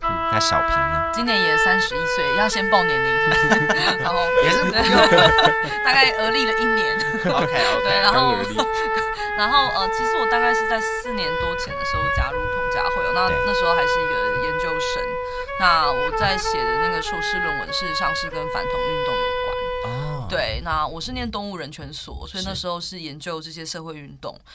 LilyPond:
\new Staff \with { instrumentName = "oboe" } { \time 4/4 \tempo 4 = 95 e'2 a'4 b'4 | a'2~ a'8 b'4 a'8~ | a'4 gis'8 a'2 b'8~ | b'4. a'4 gis'4 a'8~ |
a'4. b'4 cis''4 b'8~ | b'1~ | b'8 cis''8 b'8 a'16 gis'16 a'4 gis'4 | cis''4 b'2. | }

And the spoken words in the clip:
嗯，那小平呢？今年也三十一岁，要先报年龄是不是？然后也是不用，大概而立了一年。OK OK，然后 然后呃，其实我大概是在四年多前的时候加入同家会哦，那。那时候还是一个研究生，那我在写的那个硕士论文，事实上是跟反同运动有关。哦，对，那我是念动物人权所，所以那时候是研究这些社会运动。